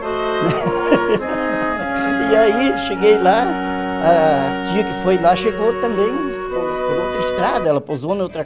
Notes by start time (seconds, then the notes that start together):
0.00 A3 F#4 C5 D#5
0.59 A#3 F4 A#4 C#5
1.17 C4 D#4 G#4 D#5
1.76 C#4 F5
2.37 C#3
2.95 F#3 A#4 F#5
5.30 F#4 C#5
6.48 B3 B4 D#5